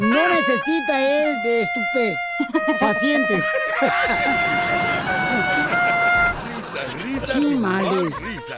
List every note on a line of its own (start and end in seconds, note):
0.00 0.62 C#5
0.62 1.24 G#5
1.24 2.50 F5
2.53 3.76 D#5
3.76 5.02 F5
5.05 5.68 F#5
5.70 6.33 F5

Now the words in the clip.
No necesita él de estupefacientes. Risas, risas Sí, más risas.